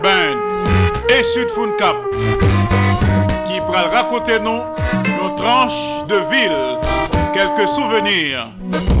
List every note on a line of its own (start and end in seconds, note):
0.00 1.01 G#4
1.01 1.52 A#4
1.52 2.01 G#4
2.01 2.52 G4
2.52 3.03 F4
3.06 5.07 D#4
5.07 6.07 D4
6.07 7.09 D#4
7.11 8.12 D4